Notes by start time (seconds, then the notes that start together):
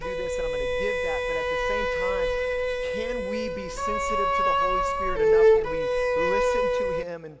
0.01 B4
3.76 C#5
5.16 A4
5.64 B4